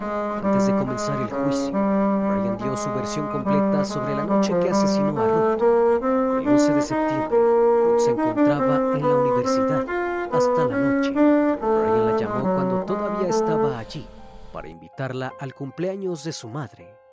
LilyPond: \new Staff \with { instrumentName = "bassoon" } { \time 4/4 \tempo 4 = 140 gis4 g4 gis4 cis4 | g2 gis2 | g4 gis4 g8 f8 g4 | a4 ais4 c'4 d'4 |
dis'4 ais2 dis'8 d'8 | c'4 b4 c'4 f'4 | b4 cis'4 d'4 a4~ | a8 gis8 fis4 gis4 a4 | }